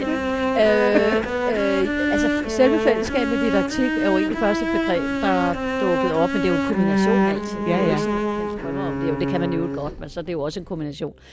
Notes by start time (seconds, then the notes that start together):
0.00 C4
0.64 B3
0.92 A3
1.24 B3
1.56 C#4
1.85 D4
2.43 A3
3.08 C#4
3.69 D#4
4.33 E4
4.94 C#4
5.54 C4
6.14 C#4
6.73 G3
7.35 G#3
8.62 C#3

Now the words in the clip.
ikke det? øh, øh, altså, selve fællesskabende didaktik er jo egentlig først et begreb, der dukkede op, men det er jo en kombination altid. Ja, det er jo ikke sådan, man drømmer om det, jo, det kan man jo godt, men så er det jo også en kombination.